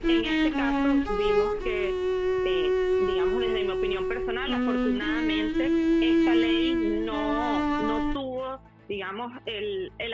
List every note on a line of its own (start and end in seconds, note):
0.03 0.24 E4
0.24 0.50 D#4
0.51 1.04 C#4
1.05 1.58 G#4
1.60 4.46 F#4
4.46 4.99 B3
5.01 5.53 D#4
5.53 7.11 E4
7.11 8.16 D4